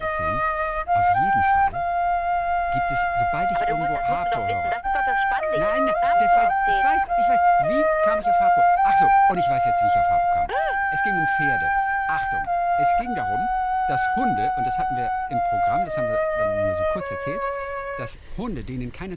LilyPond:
\new Staff \with { instrumentName = "flute" } { \time 4/4 \tempo 4 = 106 dis''4. f''8 g''4 f''4~ | f''1~ | f''8 g''4 dis''4 f''4 g''8~ | g''8 f''4 dis''4 f''4 g''8~ |
g''8 f''2 g''4.~ | g''2 f''4 fis''4~ | fis''2. f''4 | dis''2 cis''2 | }